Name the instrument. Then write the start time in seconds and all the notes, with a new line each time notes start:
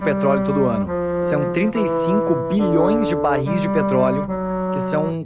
bassoon
0.00 G3
0.86 F3
1.72 E3
2.57 D3
3.45 G3
4.27 F#3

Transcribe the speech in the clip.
petróleo todo ano. São 35 bilhões de barris de petróleo que são